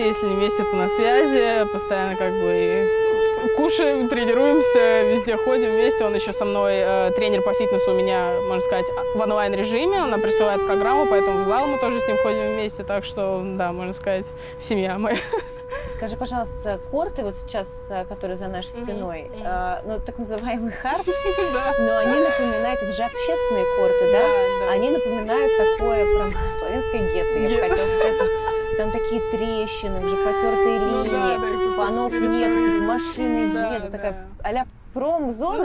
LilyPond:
\new Staff \with { instrumentName = "violin" } { \time 4/4 \tempo 4 = 57 gis'2 a'2 | b'4 a'4 b'2~ | b'4. a'8 g'4 c''4 | b'1~ |
b'1 | cis''2 b'2 | a'8 gis'8 a'2.~ | a'8 g'4 fis'4 e'4 dis'8 | }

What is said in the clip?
Если не вместе, то на связи. Постоянно как бы и кушаем, тренируемся, везде ходим вместе. Он еще со мной э, тренер по фитнесу у меня, можно сказать, в онлайн-режиме. Он нам присылает программу, поэтому в зал мы тоже с ним ходим вместе. Так что, да, можно сказать, семья моя. Скажи, пожалуйста, корты вот сейчас, э, которые за нашей спиной, mm-hmm. ну, так называемый хард, но они напоминают, это же общественные корты, да? Они напоминают такое прям славянское гетто, я бы хотела сказать. там такие трещины, уже потертые линии, ну, да, да, фонов нет, какие-то машины да, едут, да. такая а-ля промзона.